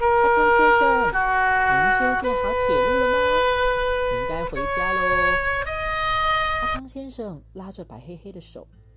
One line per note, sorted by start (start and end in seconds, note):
0.00 1.12 A#4
1.12 2.23 F#4
2.23 4.49 B4
4.55 5.65 C#5
5.65 6.78 D#5